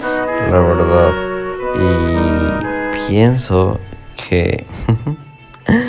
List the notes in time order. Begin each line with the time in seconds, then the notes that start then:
0.00 B3 D#4 F#4 D#5
0.26 E4 G#4
0.50 F#3 F#4 A#4 C#5
1.58 B3 B4 D#5
2.11 G3 D#4 A#4
2.62 G#3 G#4 B4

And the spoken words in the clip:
la verdad. Y pienso que...